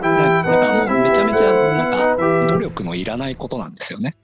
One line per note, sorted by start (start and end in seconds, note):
0.00 0.45 E3
0.00 0.45 E4
0.00 0.43 G4
0.00 0.43 G5
0.43 0.88 B3
0.43 0.87 D#4
0.43 0.65 B4
0.43 0.86 F#5
0.69 0.88 A4
0.86 1.09 C4
0.86 1.96 E4
0.86 1.31 G4
0.86 1.30 E5
1.09 1.31 B3
1.31 1.75 A3
1.31 1.75 C5
1.31 2.17 F#5
1.75 2.18 B3
1.75 2.63 B4
1.97 2.18 D#4
2.17 2.61 E3
2.17 2.64 G4
2.17 2.60 E5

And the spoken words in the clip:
だだからもうめちゃめちゃなんか努力のいらないことなんですよね。